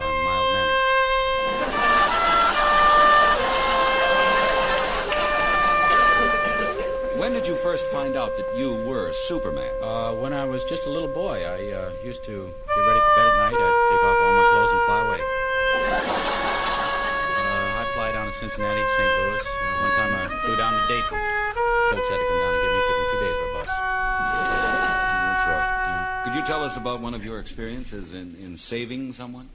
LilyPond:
\new Staff \with { instrumentName = "oboe" } { \time 4/4 \tempo 4 = 71 c''2 d''8 e''8 d''4 | c''2 d''2 | c''1~ | c''2. d''4 |
ais'2 c''4 cis''4~ | cis''2 c''4 cis''4 | dis''4 gis'8 ais'8 b'2 | fis'1 | }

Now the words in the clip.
I'm mild mannered. When did you first find out that you were Superman? Uh, when I was just a little boy, I uh, used to get ready for bed at night. I'd take off all my clothes and fly away. Uh, I'd fly down to Cincinnati, St. Louis. Uh, one time I flew down to Dayton. Folks had to come down and get me. It took them two days by bus. That's rough. Yeah. Could you tell us about one of your experiences in, in saving someone?